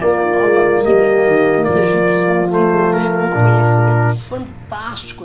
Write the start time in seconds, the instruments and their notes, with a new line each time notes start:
0.00 trombone A#3, tuba A#3, horn F4, trumpet D5
0.41 tuba G#3
0.84 tuba G3, horn G4, trumpet D#5
1.26 tuba D#3
1.64 tuba F3, horn F4, trumpet D5
2.48 trombone A3, trumpet C5
2.93 trumpet A#4
3.33 tuba A#2, trombone D4